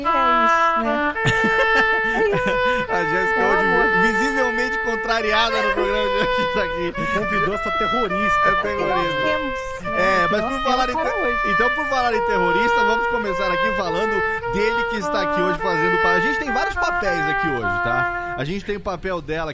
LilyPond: \new Staff \with { instrumentName = "oboe" } { \time 4/4 \tempo 4 = 104 e'4. d'8 a'2 | b'4 a'2.~ | a'4 d''8 c''8 b'2 | cis''8 d''8 e''4 d''4 c''4~ |
c''4 d''4 dis''4 d''4~ | d''4 ais'2 c''4 | a'4 ais'4 d'4 a'4~ | a'8 g'8 f'8 g'4 f'4. | }